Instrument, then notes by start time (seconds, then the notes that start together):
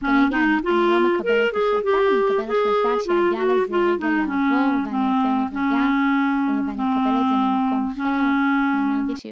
clarinet
0.01 C#4
0.30 D#4
0.63 F4
1.23 A#4
1.52 G#4
1.83 G4
2.46 G#4
3.05 F4
3.36 F#4
3.69 F4
3.98 D#4
4.26 C#4
4.89 C4
5.51 C#4
6.75 C4
7.95 C#4